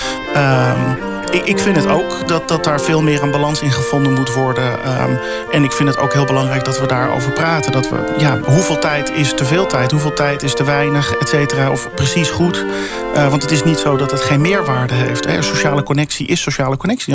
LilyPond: <<
  \new Staff \with { instrumentName = "oboe" } { \time 4/4 \tempo 4 = 121 c''4 g'8 a'8 ais'4 c''4~ | c''4 a'8 ais'8 c''4 d''4~ | d''2 c''4 d''4~ | d''4 dis''4 f''4 g''4 |
f''4 g''2 f''4 | dis''4 d''2. | c''4 ais'4 f''2 | e''4 d''4 c''4 b'4 | }
  \new Staff \with { instrumentName = "horn" } { \time 4/4 g'8 f'8 dis'4 d'4 g'4 | f'8 e'8 f'8 g'8 a'4 ais'4~ | ais'2 c''4 ais'4 | d''4. c''8 ais'8 gis'8 g'4 |
c''4 d''4 c''2 | a'4 ais'2. | a'4 g'4 f'4 g'4~ | g'4 a'4 g'8 fis'8 g'4 | }
  \new Staff \with { instrumentName = "cello" } { \time 4/4 dis'8 d'8 c'4 ais8 a8 g4 | c'2 f'2~ | f'1 | g'2 f'4 dis'4~ |
dis'4 d'4 dis'4 c'4 | f'1~ | f'8 dis'8 d'4 c'4 d'4 | c'4 a4 d'2 | }
  \new Staff \with { instrumentName = "bassoon" } { \time 4/4 c8 d8 dis8 f8 g8 f8 dis8 d8 | c4 f2 ais4~ | ais2 a4 ais4 | b4 c'4 d'4 dis'4 |
a4 b4 c'4 a4 | f4 ais2. | f4 g4 a4 b4 | c'4 fis4 d4 g4 | }
>>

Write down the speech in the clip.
Um, ik, ik vind het ook dat, dat daar veel meer een balans in gevonden moet worden. Um, en ik vind het ook heel belangrijk dat we daarover praten. Dat we, ja, hoeveel tijd is te veel tijd? Hoeveel tijd is te weinig, et cetera? Of precies goed? Uh, want het is niet zo dat het geen meerwaarde heeft. Hè. Sociale connectie is sociale connectie.